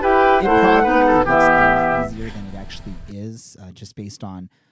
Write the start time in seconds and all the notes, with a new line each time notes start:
0.00 E4 G4 B4 G5
0.41 A3 E4 C5 F#5
0.82 B3 D#4 B4
1.06 A4
1.24 E3 B3 G4 E5